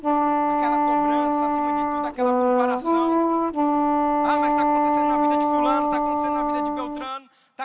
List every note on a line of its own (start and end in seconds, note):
0.00 2.12 D4
2.15 2.81 B3
2.81 3.51 E4
3.51 7.04 D4